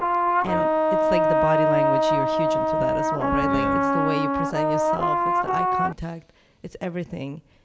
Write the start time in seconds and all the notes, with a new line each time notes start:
0.00 F4
0.46 D#4
3.21 C#4
4.53 D#4
5.00 F4
5.46 F#4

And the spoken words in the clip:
and Yeah. it's like the body language you're huge into that as well right like Yeah. it's the way you present yourself it's the eye contact it's everything